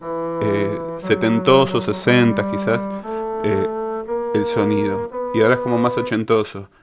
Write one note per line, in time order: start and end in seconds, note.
0.00 1.01 E3
1.01 2.03 F#3
2.04 3.02 G3
3.02 4.04 A3
4.07 5.08 A#3
5.11 6.11 B3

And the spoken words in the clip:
eh, setentoso, 60 quizás, eh, el sonido. Y ahora es como más ochentoso.